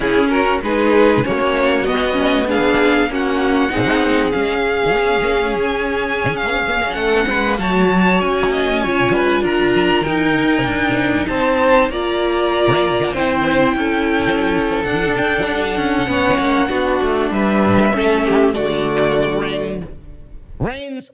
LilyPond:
<<
  \new Staff \with { instrumentName = "violin" } { \time 4/4 \tempo 4 = 97 gis'8 ais'8 b'4 cis''4 dis''4 | f''4 fis''2 f''4~ | f''4 gis''4~ gis''16 f''4 fis''8.~ | fis''16 a''4 gis''2 ais''8.~ |
ais''16 g''2 a''4 ais''8.~ | ais''4~ ais''16 g''2~ g''8. | fis''8 g''8 fis''2. | e''2 d''2 | }
  \new Staff \with { instrumentName = "violin" } { \time 4/4 e'8 fis'8 gis'4 fis'2 | gis'4 fis'4 gis'2~ | gis'2.~ gis'16 a'8 b'16~ | b'16 cis''4. dis''8 cis''8 b'8 ais'8.~ |
ais'2~ ais'16 c''4 d''8.~ | d''4~ d''16 c''4 a'4.~ a'16~ | a'2 cis''4 fis'4 | b'4 a'8 g'8 fis'2 | }
  \new Staff \with { instrumentName = "viola" } { \time 4/4 cis'4 dis'4 cis'4 b8 cis'8 | d'4 cis'4 dis'4 cis'4~ | cis'1~ | cis'16 fis'2 f'4.~ f'16~ |
f'16 dis'2. f'8.~ | f'4~ f'16 e'2~ e'8. | d'2 cis'4 d'4~ | d'4 cis'4 a2 | }
  \new Staff \with { instrumentName = "cello" } { \time 4/4 cis'4 gis4 ais4 b4~ | b4 ais4 c'4 cis'4~ | cis'2.~ cis'16 a8 gis16~ | gis16 fis4 cis'2 d'8.~ |
d'16 dis'4 d'4 c'4 ais8.~ | ais4~ ais16 c'4 cis'4.~ cis'16 | d'4. cis'8 b8 ais8 b8 a8 | g4 a4 d2 | }
>>